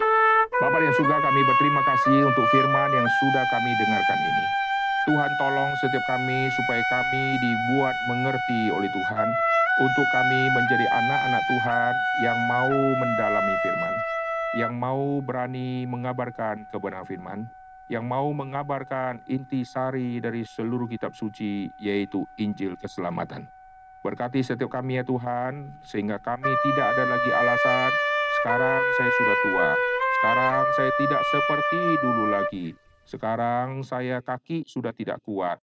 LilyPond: \new Staff \with { instrumentName = "trumpet" } { \time 4/4 \tempo 4 = 59 a'8 b'8 cis''4 d''4 g''4~ | g''4 fis''2.~ | fis''4 e''8 fis''4 g''4 fis''8~ | fis''8 e''2 fis''4.~ |
fis''1~ | fis''1~ | fis''2 d''2 | b'4. c''8 d''2 | }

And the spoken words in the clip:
Bapak yang surga kami berterima kasih untuk firman yang sudah kami dengarkan ini. Tuhan tolong setiap kami supaya kami dibuat mengerti oleh Tuhan untuk kami menjadi anak-anak Tuhan yang mau mendalami firman yang mau berani mengabarkan kebenaran firman, yang mau mengabarkan inti sari dari seluruh kitab suci, yaitu Injil keselamatan. Berkati setiap kami ya Tuhan, sehingga kami tidak ada lagi alasan, sekarang saya sudah tua, sekarang saya tidak seperti dulu lagi, sekarang saya kaki sudah tidak kuat,